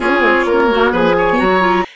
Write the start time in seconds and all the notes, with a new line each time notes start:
0.00 C#4 F4 G#4 C#5
0.22 C4
0.45 A#3 A#4
0.70 F#4
0.92 F3 G#4 B4 G#5
1.17 C#5
1.37 F#3 F#4 A#5
1.61 F4